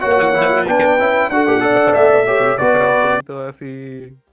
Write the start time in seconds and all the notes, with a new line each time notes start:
0.00 A#3 F#4 C#5 F#5
0.33 E4
0.65 B3 D4 B4 G5
0.99 C#4 E4
1.29 D4 F#4 A4 F#5
1.47 G4
1.60 A4 D5
1.94 A3 E5
2.26 G4 C#5
2.57 B3 F#4 B4 D5